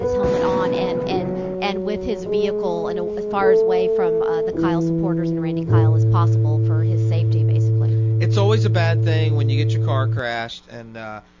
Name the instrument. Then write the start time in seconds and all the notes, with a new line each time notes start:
tuba
0.00 B3
1.11 F#3
2.24 G#3
3.40 A3
4.54 E3
5.67 A2